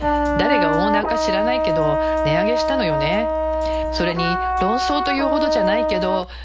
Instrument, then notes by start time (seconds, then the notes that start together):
trombone
0.00 D4
1.04 D#4
4.15 F#4
5.18 D#4